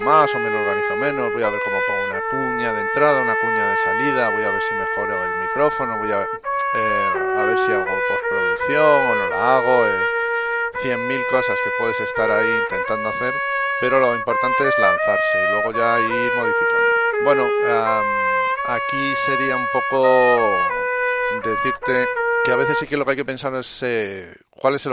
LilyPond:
\new Staff \with { instrumentName = "trumpet" } { \time 4/4 \tempo 4 = 84 gis'2 b'4 a'4~ | a'1~ | a'4 cis''4 fis'4 b'8 ais'8 | b'4 ais'2 b'4~ |
b'4 ais'8. b'16 cis''2 | c''8 d''8 dis''4 cis''8 b'8 ais'4 | gis'4 c''4 cis''2 | dis''8 cis''8 b'4 cis''8 b'8 ais'4 | }